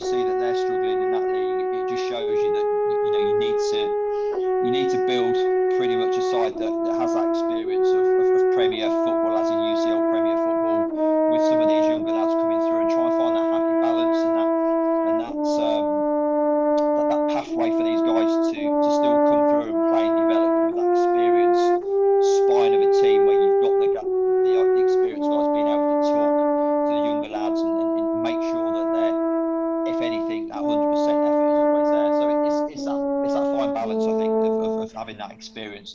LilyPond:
\new Staff \with { instrumentName = "horn" } { \time 4/4 \tempo 4 = 55 fis'2 gis'2 | fis'2 e'4 fis'4 | e'2 dis'4 e'4~ | e'2 d'2 |
e'4 d'4 e'4 f'4 | g'2 fis'4 d'4~ | d'4 e'2. | d'2 cis'4 a4 | }